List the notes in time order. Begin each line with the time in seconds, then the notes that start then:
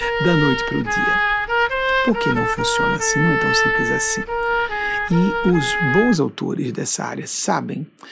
0.00 A#4
0.85 G#4
1.47 A#4
1.69 C5
2.13 A#4
2.35 A4
2.57 A#4
2.98 A4
4.27 A#4
4.69 G#4
5.11 A#4
5.52 G#4